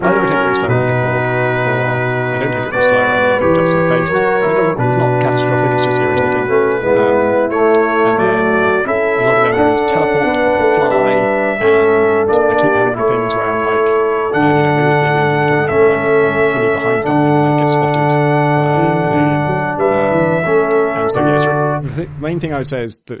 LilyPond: <<
  \new Staff \with { instrumentName = "trumpet" } { \time 4/4 \tempo 4 = 88 ais'4 b'2. | d''4 cis''2 b'4~ | b'2. cis''4 | d''4 e''4 fis''2 |
e''2 d''4 cis''4~ | cis''4 fis''2 e''4~ | e''4 fis''2.~ | fis''4 e''2 d''4 | }
  \new Staff \with { instrumentName = "horn" } { \time 4/4 fis'1 | b'2 ais'4 fis'4~ | fis'2 e'2 | fis'4 a'2 b'4~ |
b'4 a'4. g'8 a'4~ | a'1~ | a'1~ | a'4 b'4 a'2 | }
  \new Staff \with { instrumentName = "trombone" } { \time 4/4 cis'4 dis'2. | fis'4 g'4 fis'8 e'8 d'4~ | d'4. cis'8 b4 a4~ | a4 e'4 d'2~ |
d'4 cis'4 d'4 e'4~ | e'4 d'2 cis'4~ | cis'4 d'2.~ | d'2 cis'4 fis'4 | }
  \new Staff \with { instrumentName = "tuba" } { \time 4/4 fis4 b,2. | b4 e4 fis4 b,4~ | b,4 b8 a8 gis4 a4 | fis4 cis'4 d'8 cis'8 b8 a8 |
g4 a4 ais4 a4~ | a4 d2 a4~ | a4 d2~ d8 e8 | d8 fis8 g8 e8 a4 d4 | }
>>